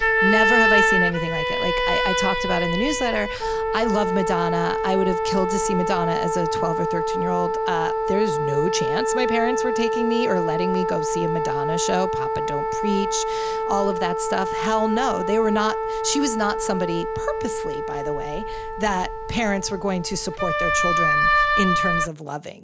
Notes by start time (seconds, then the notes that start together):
0.00 A4
1.13 B4
3.40 A4
20.38 D5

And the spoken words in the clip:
Never have I seen anything like it. Like I, I, talked about in the newsletter, I love Madonna. I would have killed to see Madonna as a 12 or 13 year old. Uh, there's no chance my parents were taking me or letting me go see a Madonna show. Papa Don't Preach, all of that stuff. Hell no. They were not, she was not somebody purposely, by the way, that parents were going to support their children in terms of loving.